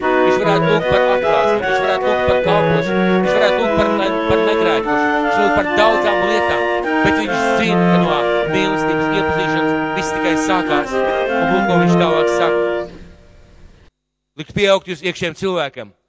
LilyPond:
<<
  \new Staff \with { instrumentName = "clarinet" } { \time 4/4 \tempo 4 = 149 b'4. cis''8 dis''4 e''4 | fis''8 e''8 dis''4 cis''2 | d''4 e''4 cis''2 | fis''4 f''4 a''4 ais''4~ |
ais''4 g''4 f''4 dis''4 | d''4 g''2.~ | g''2. dis''4 | f''4. dis''8 d''2 | }
  \new Staff \with { instrumentName = "clarinet" } { \time 4/4 fis'4 gis'8 ais'8 b'2 | cis''4 b'2 ais'4 | b'2 a'2~ | a'2 d''2~ |
d''4 ais'4 c''4 a'4 | ais'1~ | ais'2. c''4~ | c''4 ais'8 a'8 ais'2 | }
  \new Staff \with { instrumentName = "saxophone" } { \time 4/4 dis'4 e'4 fis'4 gis'4 | fis'2 gis'4 fis'4~ | fis'4 e'2. | d'2 f'2~ |
f'4 dis'4 c'4 f'4~ | f'4 dis'2.~ | dis'2~ dis'8 f'8 g'4 | c'4 f'2. | }
  \new Staff \with { instrumentName = "cello" } { \time 4/4 b4 e4 b4 ais8 gis8 | ais4 b4 e4 fis4 | b4 gis4 a2 | d'2~ d'8 c'8 ais4~ |
ais4 dis'4 a4 f4 | ais4 dis2.~ | dis4 dis'4. d'8 c'8 ais8 | a8 g8 f4 ais2 | }
>>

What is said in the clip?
Viņš varētu lūgt par atklāsmēm, viņš varētu lūgt par kalpošanu, viņš varētu lūgt par, par negrēkošanu, viņš lūgt par daudzām lietām. Bet viņš zina, ka no mīlestības iepazīšanas viss tikai sākās. Un lūk, ko viņš tālāk saka. Likt pieaugt jūs iekšējiem cilvēkam,